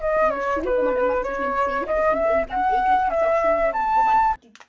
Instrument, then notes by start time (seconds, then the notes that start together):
flute
0.00 D#5
0.30 C#5
0.65 B4
1.23 C#5
1.86 D#5
2.14 E5
2.50 F#5
3.10 E5
3.72 A5